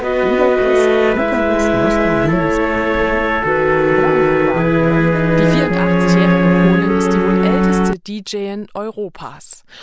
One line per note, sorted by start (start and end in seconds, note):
0.00 0.57 B3
0.00 1.15 F#4
0.00 2.27 B4
0.00 1.15 D#5
0.60 1.16 A3
1.15 2.29 G#3
1.15 3.42 E4
1.15 2.29 E5
2.27 3.42 A3
2.27 4.54 A4
2.27 3.44 C#5
3.42 4.53 D#3
3.42 4.54 F#4
3.42 5.70 B4
4.53 5.67 E3
4.53 5.11 E4
4.53 7.37 G#4
5.13 5.70 D#4
5.68 6.81 F3
5.68 7.93 C#4
5.68 6.83 C#5
6.84 7.93 F#3
6.84 7.93 A4
7.39 7.93 F#4